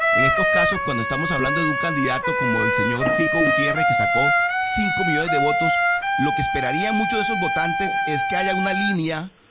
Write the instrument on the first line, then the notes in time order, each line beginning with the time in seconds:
trumpet
0.00 E5
0.35 D#5
0.74 C#5
2.23 B4
2.99 D#5
3.75 F5
4.49 F#5
5.26 F5
6.01 G5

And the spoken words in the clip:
En estos casos, cuando estamos hablando de un candidato como el señor Fico Gutiérrez, que sacó 5 millones de votos, lo que esperarían muchos de esos votantes es que haya una línea,